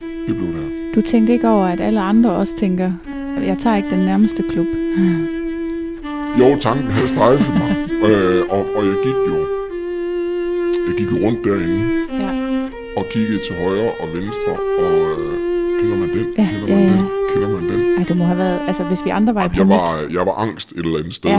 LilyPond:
\new Staff \with { instrumentName = "viola" } { \time 4/4 \tempo 4 = 99 e'1~ | e'4 cis'4 d'4 e'4~ | e'2 d'4 c'4 | d'4 e'8 f'8 g'2 |
f'2. e'4 | c'4 ais'2~ ais'8 gis'8 | g'4 f'2 dis'8 f'8 | g'4 f'8. dis'16 d'2 | }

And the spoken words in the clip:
det blev der. Du tænkte ikke over, at alle andre også tænker, jeg tager ikke den nærmeste klub. Jo, tanken havde strejfet mig, øh, og, og jeg gik jo, jeg gik jo rundt derinde, Ja. og kiggede til højre og venstre, og øh, kender man den, Ja, kender ja, man den, ja. kender man den. Ej, du må have været, altså hvis vi andre var i Jamen, jeg, panik. var, jeg var angst et eller andet sted, Ja.